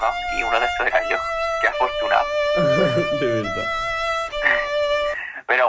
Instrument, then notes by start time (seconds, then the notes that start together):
violin
0.00 F5
0.90 E5
1.72 D5
3.43 E5
4.31 D5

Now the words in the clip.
dos. Y uno de estos era yo. Qué afortunado. de verdad. Pero